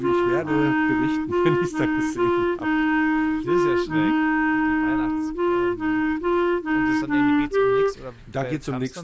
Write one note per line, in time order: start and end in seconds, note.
0.00 0.42 F4
0.42 1.28 D#4
1.28 1.70 F4
1.70 2.13 D#4
2.15 2.58 F4
2.59 3.43 D#4
3.43 3.86 F4
3.86 5.35 D#4
5.35 5.76 F4
5.76 6.19 D#4
6.20 6.62 F4
6.62 7.04 D#4
7.05 7.48 D4
7.50 7.93 G4